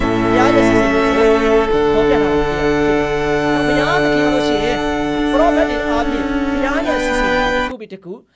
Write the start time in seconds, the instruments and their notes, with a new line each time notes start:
0.00 cello A2, viola C#4, violin A4 E5
0.83 cello A3
1.71 cello D3, viola D4, violin F#5
5.17 cello D4
6.01 cello C#4
6.83 cello B3, violin B4 G5